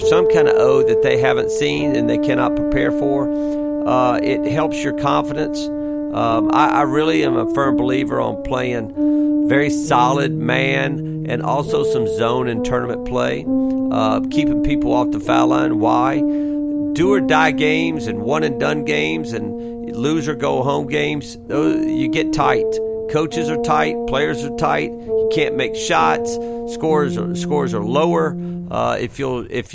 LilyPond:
\new Staff \with { instrumentName = "tuba" } { \time 4/4 \tempo 4 = 67 a2 d'2~ | d'2. dis'4 | e'8 d'8 cis'4 d'4 dis4~ | dis4 a4 b4 c'4 |
d'4 dis'4 d'4 c'4 | ais1 | dis'4 a4 ais2 | a4 ais4 f2 | }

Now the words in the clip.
some kind of O that they haven't seen and they cannot prepare for. Uh, it helps your confidence. Um, I, I, really am a firm believer on playing very solid man and also some zone and tournament play, uh, keeping people off the foul line. Why? Do or die games and one and done games and lose or go home games, you get tight. Coaches are tight, players are tight. You can't make shots scores scores are lower. Uh, if you'll if